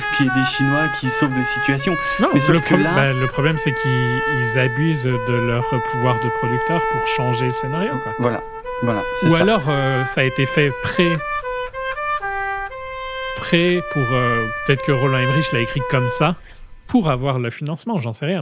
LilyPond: \new Staff \with { instrumentName = "oboe" } { \time 4/4 \tempo 4 = 118 gis'8 fis'8 gis'4 a'8 gis'4 cis''8~ | cis''8 c''8 gis'4 cis''8 b'8 a'4~ | a'2 b'4 a'4~ | a'1~ |
a'4 b'2 g'4 | c''4 b'8 c''8 d''8 b'8 c''8 d''8 | g'4 c''2 d''4~ | d''4 c''2 b'4 | }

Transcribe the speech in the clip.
y ait des Chinois qui sauvent les situations. Non, mais le, bah, le problème, c'est qu'ils abusent de leur pouvoir de producteur pour changer le scénario. Quoi. Voilà, voilà. Ou alors, euh, ça a été fait prêt prêt pour... Euh, peut-être que Roland Emmerich l'a écrit comme ça pour avoir le financement, j'en sais rien.